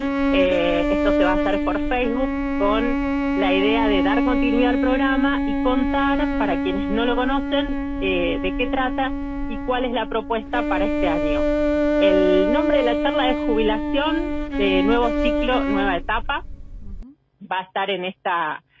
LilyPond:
\new Staff \with { instrumentName = "viola" } { \time 4/4 \tempo 4 = 120 cis'4 d'2. | cis'1~ | cis'1~ | cis'1~ |
cis'1~ | cis'4 d'2.~ | d'1~ | d'4 cis'4 d'4 cis'4 | }